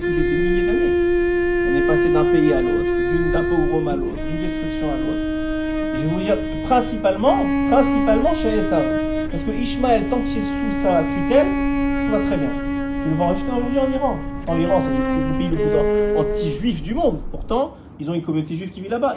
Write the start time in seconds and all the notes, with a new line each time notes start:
0.00 F4
4.15 D#4
7.24 C#4
8.25 D#4
9.30 C#4
14.48 C4
15.54 G#3